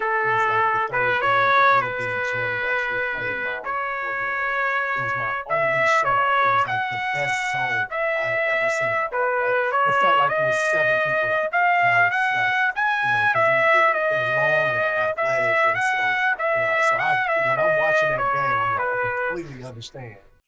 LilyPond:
\new Staff \with { instrumentName = "trumpet" } { \time 4/4 \tempo 4 = 99 a'4. b'8 cis''4 b'4~ | b'2 cis''2~ | cis''4 e''4 cis''4 fis''4~ | fis''4 e''2 b'4 |
cis''4 dis''2 f''4 | fis''4 gis''4 e''4 dis''4~ | dis''4 e''4 fis''4 e''4 | fis''8 e''8 dis''4 cis''4 b'4 | }